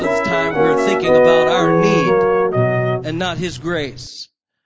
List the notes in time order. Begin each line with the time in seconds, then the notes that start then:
0.00 C#4 E4 A#4 E5
0.28 G#4
0.50 A#3 C#4 F#4 F#5
0.77 E5
1.03 B3 D#5
1.54 E3 G#4 C#5
2.04 F#3 A#3 F#4
2.51 B2 F#3 D#5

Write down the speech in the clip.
the time we're thinking about our need and not His grace.